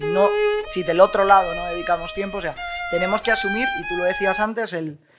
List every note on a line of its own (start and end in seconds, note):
0.00 0.64 G#4
0.64 2.55 D#5
2.56 3.20 F5
3.23 3.82 G5
3.82 4.45 G#5